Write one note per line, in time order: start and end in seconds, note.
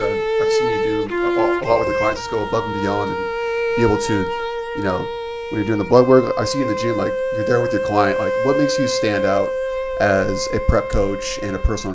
0.00 1.08 A4
1.09 1.63 F4
1.63 2.15 C5
2.15 5.93 A#4
5.93 11.88 C5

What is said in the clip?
I've, I've seen you do a, a lot with the clients is go above and beyond and be able to, you know, when you're doing the blood work, I see you in the gym, like you're there with your client. Like, what makes you stand out as a prep coach and a personal